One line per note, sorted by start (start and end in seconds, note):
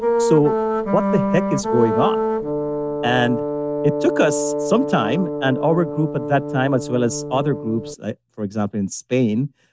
0.00 0.39 A#3
0.43 0.83 A3
0.85 1.62 G3
1.62 2.41 A3
2.41 7.93 D3